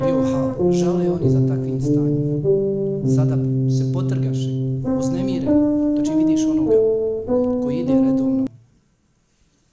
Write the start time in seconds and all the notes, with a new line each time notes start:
0.00 C4
0.58 F3
1.23 C3
1.82 D3
2.43 G3
3.02 C3
4.84 C4
5.45 D4
6.06 D#4
6.65 A3
7.27 B3
7.87 C4